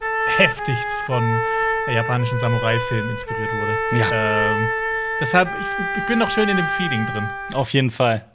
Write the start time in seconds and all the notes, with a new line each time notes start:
0.00 A4
0.57 G#4
1.10 A4
2.17 B4
3.26 A4
5.43 G4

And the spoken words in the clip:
heftigst von äh, japanischen Samurai-Filmen inspiriert wurde. Ja. Ähm, Deshalb, ich, ich bin noch schön in dem Feeling drin. Auf jeden Fall.